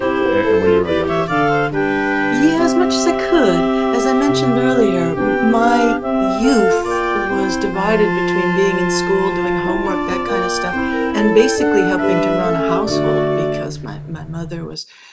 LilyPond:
<<
  \new Staff \with { instrumentName = "clarinet" } { \time 4/4 \tempo 4 = 140 c''2 d''8 e''8 f''4 | g''2 e''2~ | e''1 | g''4 f''4 e''4 f''4 |
g''2 a''2~ | a''1 | g''2 a''8 g''8 fis''4 | e''2 d''2 | }
  \new Staff \with { instrumentName = "viola" } { \time 4/4 g'4 a'4 b'8 cis''8 d''8 c''8 | b'2 g'2~ | g'1~ | g'2. a'4 |
d''4 c''2.~ | c''2. d''4~ | d''4 c''8 ais'8 a'2 | b'4 a'8 g'8 fis'2 | }
  \new Staff \with { instrumentName = "clarinet" } { \time 4/4 e'4. f'8 g'4 a'4 | d'2 c'2~ | c'1 | d'8 c'8 d'4 c'4. f'8~ |
f'4 e'4 f'2~ | f'1~ | f'4 e'2 d'4~ | d'4 cis'4 a2 | }
  \new Staff \with { instrumentName = "tuba" } { \time 4/4 c'8 b8 a4 e4 d4 | g2 c'2~ | c'2 c4 c'4 | b2 c'4 a4 |
ais4 c'4 f2~ | f2 f'8 e'8 d'8 c'8 | ais4 c'4 cis'4 d'4 | g4 a4 d2 | }
>>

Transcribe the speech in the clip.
and when you were younger? Yeah, as much as I could. As I mentioned earlier, my youth was divided between being in school, doing homework, that kind of stuff, and basically helping to run a household because my, my mother was